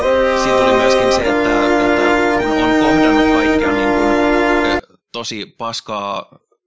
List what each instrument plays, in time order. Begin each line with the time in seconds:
0.00 bassoon C4, cello G4, horn C5, violin D#5
1.23 bassoon D4, cello F4, horn A#4, violin F5
2.38 cello D#4, violin G5
2.45 bassoon D#4
3.59 bassoon D4, cello F4, violin F5